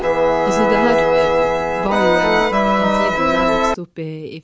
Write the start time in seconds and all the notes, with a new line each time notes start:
0.00 E3 B3 G#4 E5
1.87 B3 D#4 B4 F#5
2.21 A3
2.50 G3 E4 E5
2.81 D#4
3.14 C4 E4
3.46 A4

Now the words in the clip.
Altså, det her eh, var jo en, en tid da jeg vokste opp i, i